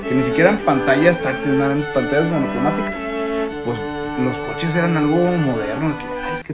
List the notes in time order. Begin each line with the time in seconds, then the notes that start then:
0.00 A3 C#4 A4 E5
0.31 F#5
0.57 B3 D4 G4 G5
1.17 A3 C#4 A4
1.74 D4 F#5
2.32 G3 B4 E5
2.92 A3 C#4 A4
3.48 D3 D4 F#5
5.27 D4
5.54 C#4
5.83 B3 B4
6.14 G5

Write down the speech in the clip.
que ni siquiera eran pantallas táctiles, eran pantallas monocromáticas. Pues los coches eran algo moderno, que, ay, es que